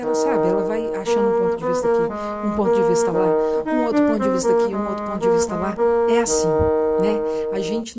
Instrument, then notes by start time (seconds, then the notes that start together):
bassoon
0.02 D#3
1.05 A#3
1.61 B3
1.82 A#3
2.08 G#3
2.63 A#3
3.11 D#3
3.65 D#4
3.91 D4
4.18 C4
4.42 A#3
4.72 G#3
5.20 A#3
5.48 G#3
5.76 A#3
6.26 D#3